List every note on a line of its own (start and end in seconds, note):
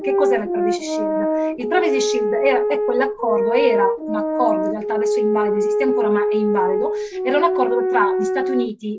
0.00 0.39 G4
0.44 0.78 F4
0.78 1.57 D#4
1.59 3.17 G#4
3.19 3.98 A#4
3.98 4.77 D#4
4.77 7.11 G#4
7.11 8.69 F#4